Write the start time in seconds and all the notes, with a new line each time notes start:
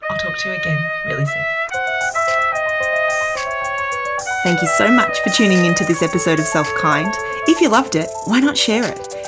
0.02 D#5
1.26 E5
1.70 F#5
2.14 E5
2.53 D#5
3.36 C#5
4.25 F#5
4.66 E5
5.08 D#5
5.93 C#5